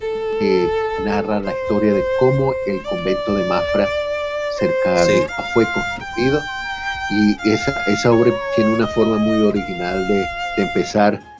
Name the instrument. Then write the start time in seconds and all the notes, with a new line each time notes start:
violin
0.01 A4
1.43 C5
2.84 D5
4.58 C5
5.27 F5
6.00 G5
7.38 F5
8.11 C#5
8.81 D#5
9.55 F5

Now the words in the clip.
que narra la historia de cómo el convento de Mafra, cerca de fue construido. Y esa, esa obra tiene una forma muy original de, de empezar